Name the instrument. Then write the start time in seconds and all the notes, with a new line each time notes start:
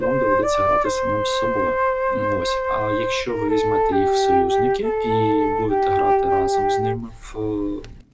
flute
0.00 C5
0.42 D5
0.84 C5
3.27 A#4
3.49 A4
3.91 G4
4.82 A4
5.68 G4